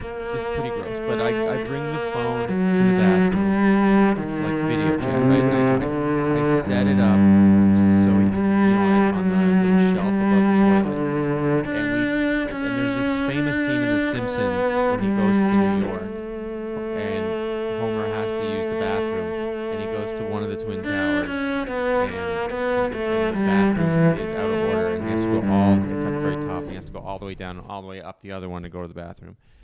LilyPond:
\new Staff \with { instrumentName = "cello" } { \time 4/4 \tempo 4 = 72 ais4 a4 ais4 fis4 | g4 dis4 c4 d4 | g,2 g4 fis4 | g4 d4 d'4 cis'4 |
d'4 b4 g4 a4~ | a1~ | a4 d'8 cis'8 b8 ais8 b8 a8 | g8 e8 a4 a,8 g,8 d4 | }